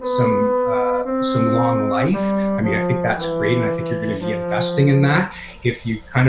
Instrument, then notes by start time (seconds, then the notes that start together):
bassoon
0.00 B3
1.04 C4
2.12 G3
2.61 F3
3.17 E3
4.20 F3